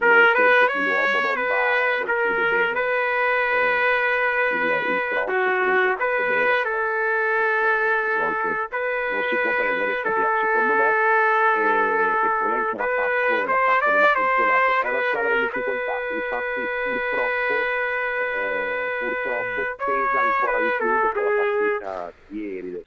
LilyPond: \new Staff \with { instrumentName = "trumpet" } { \time 4/4 \tempo 4 = 88 ais'8 b'8 cis''4 b'4 ais'4 | b'2.~ b'8. fis'16~ | fis'8. b'4 a'2~ a'16~ | a'8. b'2 a'4~ a'16~ |
a'2~ a'8. b'4 c''16~ | c''16 d''8 c''4 b'8 ais'8 b'4~ b'16~ | b'1~ | b'4 cis''4 b'8 a'8 gis'4 | }